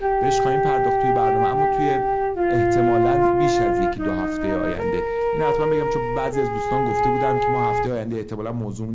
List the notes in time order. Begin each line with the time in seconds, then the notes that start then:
0.00 G4
2.35 F4
3.97 D#4
4.77 A#4
6.32 G#4